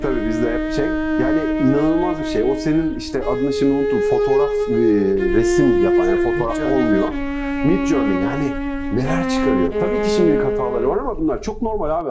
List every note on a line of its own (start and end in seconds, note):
0.00 3.21 D#4
3.21 5.15 G#4
5.18 6.47 F4
6.48 7.10 D#4
7.10 9.04 C#4
9.05 9.70 C4
9.70 10.99 G#3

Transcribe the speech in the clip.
Tabii bizde hep şey yani inanılmaz bir şey. O senin işte adını şimdi unuttum. Fotoğraf, e, resim yapan yani fotoğraf Midjourney. olmuyor. Mid Journey yani neler çıkarıyor. Tabii ki şimdilik hataları var ama bunlar çok normal abi.